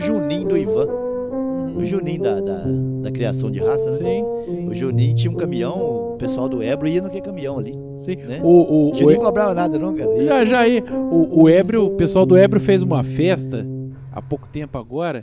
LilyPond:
\new Staff \with { instrumentName = "tuba" } { \time 4/4 \tempo 4 = 138 d'4 g8 a8 b4 c'4 | f4 g4 c2~ | c16 a4 ais4 f4 ais,8.~ | ais,16 f4 ais4 c'4 cis'8.~ |
cis'4~ cis'16 cis2 cis'8.~ | cis'8 c'8 ais4 dis'4 a4 | b4 c'4 f4 g4 | c1 | }